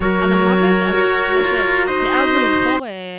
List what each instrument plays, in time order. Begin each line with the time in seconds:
0.00 cello F#3, clarinet F#4, trumpet A#4, oboe C#5
0.92 cello F#4
1.43 cello F4
1.86 cello D#4, trumpet C5, oboe D#5